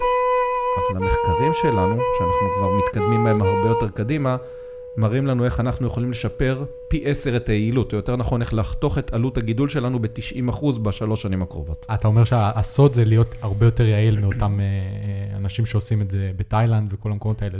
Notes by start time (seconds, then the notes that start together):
0.00 B4
0.99 A#4
1.96 B4
2.93 G#4
3.40 A#4
3.87 B4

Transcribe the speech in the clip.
אבל המחקרים שלנו, שאנחנו כבר מתקדמים בהם הרבה יותר קדימה, מראים לנו איך אנחנו יכולים לשפר פי עשר את היעילות, או יותר נכון, איך לחתוך את עלות הגידול שלנו ב-90% בשלוש שנים הקרובות. אתה אומר שהסוד זה להיות הרבה יותר יעיל מאותם אה, אה, אנשים שעושים את זה בתאילנד וכל המקומות האלה.